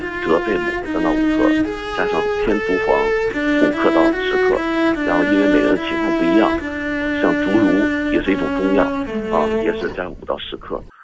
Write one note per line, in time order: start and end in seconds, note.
0.00 0.82 F4
0.85 1.64 D#4
1.64 2.46 G#4
2.48 3.30 A4
3.33 3.72 D4
3.72 4.12 E4
4.12 4.53 F#4
4.55 4.94 E4
4.94 5.76 D4
5.76 6.58 E4
6.59 8.23 D4
8.24 9.05 C#4
9.05 9.87 A3